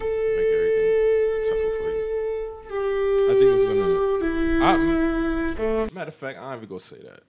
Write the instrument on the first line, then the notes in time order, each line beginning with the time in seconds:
viola
0.00 A4
2.69 G4
4.21 E4
5.57 A3